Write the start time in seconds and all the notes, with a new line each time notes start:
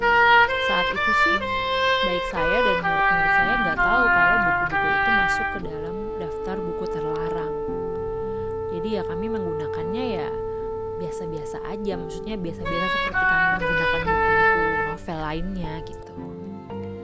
0.01 A#4
0.48 C5
0.95 D5
1.40 C5
2.35 B4
2.83 G4
3.76 F4
4.70 G4
5.62 A4
12.64 C#5
13.12 F#4
13.60 B4
14.05 A4